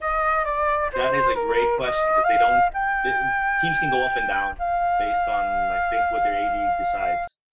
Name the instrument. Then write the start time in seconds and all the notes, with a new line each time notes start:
flute
0.00 D#5
0.44 D5
0.92 C5
1.34 A#4
1.83 D#5
2.24 F5
2.73 G5
4.58 F5